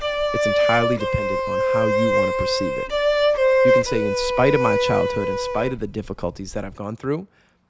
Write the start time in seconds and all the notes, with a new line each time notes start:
0.00 D5
0.98 C5
2.90 D5
3.36 C5
3.84 B4